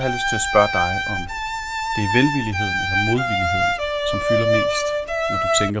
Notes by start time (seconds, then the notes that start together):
0.00 G5
1.28 A5
2.52 G5
3.17 F5
3.78 D5
5.07 E5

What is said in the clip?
har jeg lyst til at spørge dig om, det er velvilligheden eller modvilligheden, som fylder mest, når du tænker